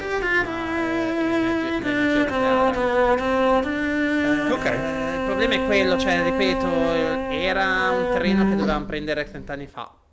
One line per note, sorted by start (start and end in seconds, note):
0.00 0.22 G4
0.22 0.45 F4
0.45 1.82 E4
1.82 2.28 D4
2.29 2.74 C4
2.74 3.18 B3
3.18 3.63 C4
3.63 4.54 D4
4.57 7.77 C4
7.77 8.22 B3
8.23 8.69 G3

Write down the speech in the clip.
uh, eh, energia, l'energia nucleare. Uh, okay. Il problema è quello, cioè, ripeto, era un treno che dovevamo prendere 30 anni fa.